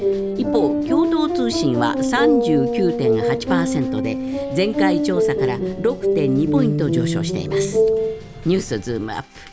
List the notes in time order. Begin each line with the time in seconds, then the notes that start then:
0.00 G3
0.43 D4
0.88 E4
1.29 F4
1.51 E4
1.73 D4
1.92 C4
2.16 A#3
3.01 A3
3.19 A#3
3.46 C4
4.32 C#4
4.74 D4
5.14 A3
5.36 G3
5.59 F#3
6.01 G3
6.44 D3
6.85 E3
7.27 F#3
7.49 G3
7.72 A3